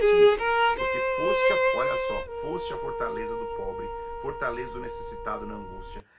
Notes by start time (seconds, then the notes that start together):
0.00 G#4
0.38 A#4
0.77 C5
2.27 A#4